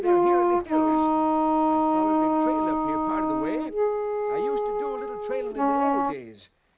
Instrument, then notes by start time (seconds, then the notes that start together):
saxophone
0.00 F4
0.64 D#4
3.69 G#4
5.52 C#4